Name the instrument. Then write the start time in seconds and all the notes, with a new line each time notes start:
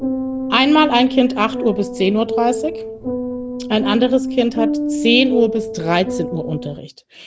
tuba
0.00 C4
1.52 B3
2.25 A3
3.04 B3
3.78 C4
4.54 D4
5.29 A3
6.04 B3